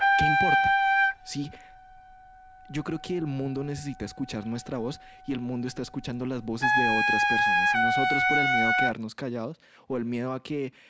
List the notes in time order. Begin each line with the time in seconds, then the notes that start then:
0.00 G5
1.14 F#5
6.61 G#5
7.74 F#5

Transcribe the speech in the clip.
¿qué importa? Sí, yo creo que el mundo necesita escuchar nuestra voz y el mundo está escuchando las voces de otras personas. Y nosotros por el miedo a quedarnos callados o el miedo a que